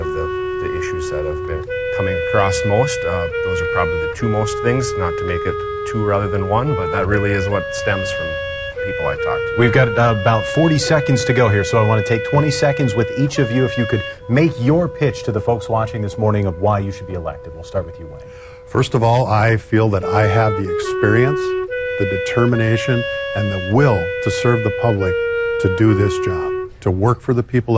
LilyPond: \new Staff \with { instrumentName = "clarinet" } { \time 4/4 \tempo 4 = 72 fis'2 b'2 | ais'4 gis'2. | a'8 b'8 cis''4. b'8 ais'4 | cis''4 b'2. |
cis''4 b'2.~ | b'1 | a'8. gis'16 fis'4 b'4 cis''4~ | cis''8 b'4. ais'4 fis'4 | }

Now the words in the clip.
of the, the issues that have been coming across most. Uh, those are probably the two most things, not to make it two rather than one, but that really is what stems from people I talk to. We've got uh, about 40 seconds to go here, so I want to take 20 seconds with each of you. If you could make your pitch to the folks watching this morning of why you should be elected. We'll start with you, Wayne. First of all, I feel that I have the experience, the determination, and the will to serve the public to do this job, to work for the people